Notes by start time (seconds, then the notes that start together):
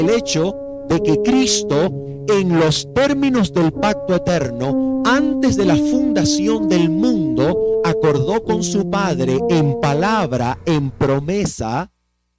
0.00 C#4
0.95 G#3
1.86 C#3
3.75 C#4
4.67 C4
5.62 D4
6.54 D#4
7.50 A3
8.46 F3
9.37 A#3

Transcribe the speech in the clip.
el hecho de que Cristo, en los términos del pacto eterno, antes de la fundación del mundo, acordó con su Padre en palabra, en promesa,